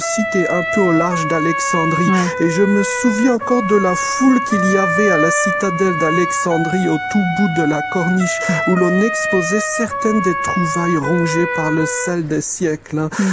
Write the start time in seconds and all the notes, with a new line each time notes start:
0.00 E5
1.10 C#5
2.24 B4
3.40 C#5
4.50 D5
5.62 C#5
6.49 F#5
8.19 E5
8.75 D#5
9.89 C#5
11.02 B4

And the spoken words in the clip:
site est un peu au large d'Alexandrie. Et je me souviens encore de la foule qu'il y avait à la citadelle d'Alexandrie Alexandrie au tout bout de la corniche où l'on exposait certaines des trouvailles rongées par le sel des siècles. Mm.